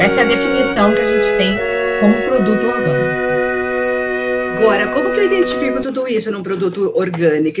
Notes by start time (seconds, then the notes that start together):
0.00 F#3 C#4 A#4 F#5
0.77 G#3 G#4 B4 E5
1.55 A#3 F#4 C#5
2.33 B3 B4 D#5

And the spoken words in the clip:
Essa é a definição que a gente tem como produto orgânico. Agora, como que eu identifico tudo isso num produto orgânico?